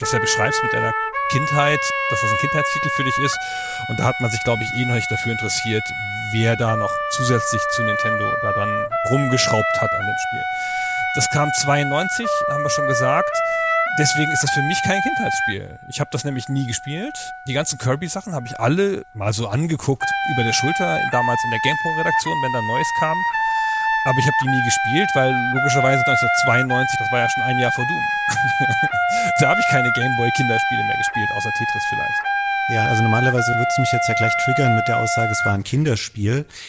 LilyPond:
\new Staff \with { instrumentName = "trumpet" } { \time 4/4 \tempo 4 = 54 a'4 cis''2 fis''4~ | fis''2 d''2 | e''4 fis''2 d''4 | e''8 fis''8 g''4 fis''2~ |
fis''2 g''4 a''4 | ais''4 a''4 g''4 f''4 | g''4 gis''8 g''8 f''4 g''4 | gis''4 g''4 f''2 | }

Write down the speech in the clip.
das ja beschreibst mit deiner Kindheit, dass das ein Kindheitstitel für dich ist. Und da hat man sich, glaube ich, eh noch nicht dafür interessiert, wer da noch zusätzlich zu Nintendo da dran rumgeschraubt hat an dem Spiel. Das kam 92, haben wir schon gesagt deswegen ist das für mich kein Kindheitsspiel. Ich habe das nämlich nie gespielt. Die ganzen Kirby-Sachen habe ich alle mal so angeguckt über der Schulter, damals in der GamePro-Redaktion, wenn da Neues kam. Aber ich habe die nie gespielt, weil logischerweise 1992, das war ja schon ein Jahr vor Doom. da habe ich keine Gameboy-Kinderspiele mehr gespielt, außer Tetris vielleicht. Ja, also normalerweise würde es mich jetzt ja gleich triggern mit der Aussage, es war ein Kinderspiel.